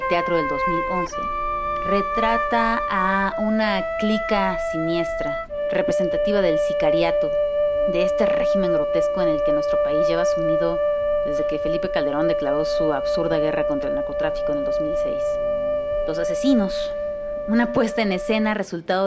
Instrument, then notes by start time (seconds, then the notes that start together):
flute
0.00 C5
1.11 D5
3.29 E5
5.48 D5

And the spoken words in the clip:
teatro del 2011, retrata a una clica siniestra, representativa del sicariato, de este régimen grotesco en el que nuestro país lleva sumido desde que Felipe Calderón declaró su absurda guerra contra el narcotráfico en el 2006. Los Asesinos, una puesta en escena resultado